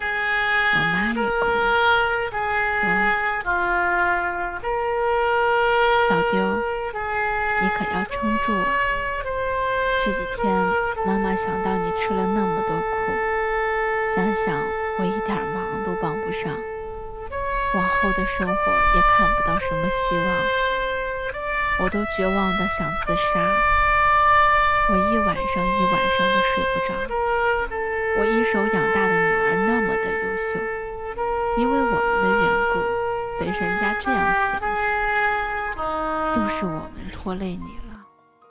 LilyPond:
\new Staff \with { instrumentName = "oboe" } { \time 4/4 \tempo 4 = 52 gis'4 ais'4 gis'4 f'4 | ais'2 gis'4 cis''4 | c''4 ais'8 a'2~ a'8~ | a'2. cis''4 |
d''4 c''4. d''8 e''4 | d''2 c''4. ais'8 | a'2. ais'4~ | ais'4 gis'8 g'8 gis'4 dis'4 | }